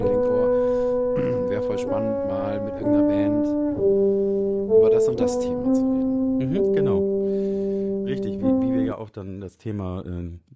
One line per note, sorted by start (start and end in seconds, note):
0.00 1.86 B3
1.86 2.80 C#4
2.83 3.76 D4
3.77 4.67 G3
4.67 5.14 A3
5.18 5.63 B3
5.63 6.54 C4
6.54 8.42 G3
8.42 8.88 C4